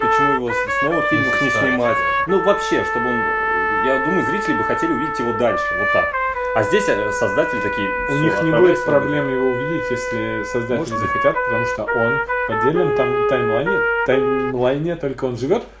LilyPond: \new Staff \with { instrumentName = "trumpet" } { \time 4/4 \tempo 4 = 132 a'4 b'8 cis''8 d''2 | cis''4 a'2.~ | a'1 | d''4. c''8 b'2~ |
b'1~ | b'1 | cis''4 b'4 ais'4 b'8 a'8 | gis'2 ais'4 gis'4 | }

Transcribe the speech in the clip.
Почему его снова в фильмах не старить снимать? себя? Ну, вообще, чтобы он... Я думаю, зрители бы хотели увидеть его дальше, вот так. А здесь э, создатели такие... У «Всё, них не будет проблем его увидеть, если создатели Может захотят, потому что он в отдельном там таймлайне, таймлайне только он живет